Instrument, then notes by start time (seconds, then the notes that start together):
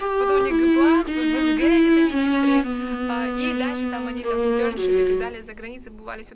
viola
0.00 G4
0.50 E4
1.07 D#4
1.59 E4
2.10 C#4
2.63 B3
4.23 A#3
4.77 F#3